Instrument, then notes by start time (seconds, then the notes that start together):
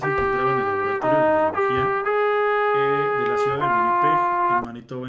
trombone
0.02 G4
1.02 D#4
1.54 G4
2.04 G#4
3.60 F4